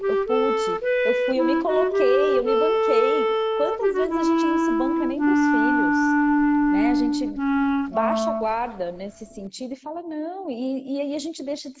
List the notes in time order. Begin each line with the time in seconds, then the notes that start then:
0.00 G4
0.26 A4
0.81 B4
1.35 E4
1.65 F#4
1.90 G4
2.43 A4
3.80 G4
3.92 F#4
4.07 E4
5.15 D4
7.34 C#4
7.90 A3